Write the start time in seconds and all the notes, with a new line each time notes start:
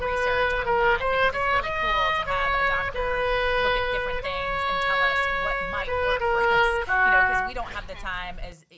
0.00 B4
0.65 A#4
0.99 C5
1.32 C#5
1.62 D#5
2.26 C#5
2.94 B4
4.22 C#5
5.87 B4
6.20 A#4
6.87 F#4